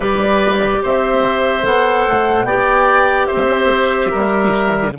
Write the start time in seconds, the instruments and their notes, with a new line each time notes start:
0.00 bassoon G3, clarinet G4, oboe B4, flute D5
0.82 bassoon C4, oboe C5, flute E5
1.62 bassoon B3, clarinet A4, flute F#5
2.07 bassoon A3
2.44 bassoon B3, clarinet G4, oboe D5, flute G5
3.26 bassoon C4, oboe C5, flute E5
4.10 bassoon G3, oboe A#4